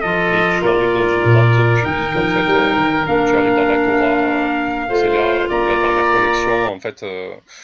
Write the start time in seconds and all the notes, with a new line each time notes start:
0.00 F3 F4 A4 D#5
0.61 A#3 A#4 D5
1.24 A#2
1.82 D#3 D#4 G5
2.14 F3
2.47 G3
2.75 D#3
3.06 A#3 D4 F5
4.88 A3 F4 C5
5.49 A#3 D5 A#5